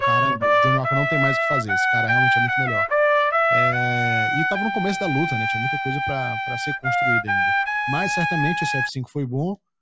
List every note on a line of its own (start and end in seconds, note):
0.00 0.40 C#5
0.41 0.82 D5
0.83 1.66 E5
1.67 2.07 F#5
2.07 2.48 G5
2.48 2.67 F#5
2.67 2.88 E5
2.90 3.31 D5
3.31 3.72 E5
3.73 4.54 F#5
4.54 6.81 G5
6.83 7.24 F5
7.26 7.65 G5
7.65 8.89 G#5